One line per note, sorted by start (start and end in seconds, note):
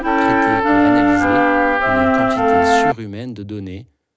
0.00 0.61 C#4
0.00 0.58 E4
0.00 1.19 A4
0.00 0.61 G5
0.62 1.79 D4
0.62 1.20 D4
0.62 1.80 F5
1.19 1.79 B3
1.19 2.35 G4
1.79 2.37 C4
1.79 2.92 C4
1.79 2.37 E5
2.35 2.92 A3
2.35 2.92 A4
2.35 2.92 F5